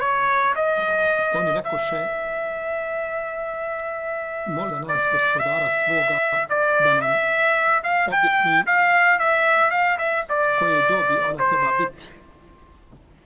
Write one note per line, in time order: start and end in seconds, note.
0.00 0.54 C#5
0.55 1.63 D#5
1.64 4.87 E5
4.87 5.39 D5
5.39 6.47 E5
6.49 7.01 D5
7.01 7.82 E5
7.83 8.10 F5
8.11 8.65 G5
8.66 9.18 F5
9.18 9.70 E5
9.70 9.97 F5
9.98 10.25 E5
10.29 11.37 D5
11.38 11.92 C5